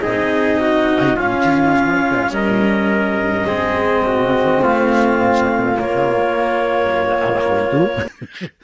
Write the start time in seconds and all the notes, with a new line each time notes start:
0.00 C4 D#4 G#4 D#5
0.60 F#4
1.16 C#4 F4 F5
2.30 G3 A#4 D#5
3.46 G#3 C4 G#4
4.06 F#4
4.62 A3 F4 F5
5.76 A#3 C#5